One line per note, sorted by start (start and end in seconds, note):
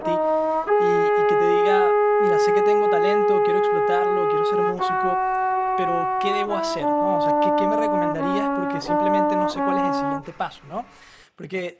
0.00 0.66 D#4
0.66 4.75 G#4
4.79 6.48 F#4
6.48 6.80 E4
6.80 8.16 D4
8.16 8.84 C#4
8.87 9.54 D4
9.54 10.22 C#4